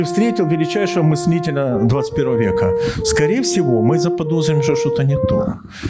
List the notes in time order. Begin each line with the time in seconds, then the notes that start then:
0.00 F4
1.70 G4
1.92 A4
2.10 A#4
2.98 A4
3.37 F4
4.22 A#4
5.08 C5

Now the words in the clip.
встретил величайшего мыслителя 21 века. Скорее всего, мы заподозрим, что что-то не то.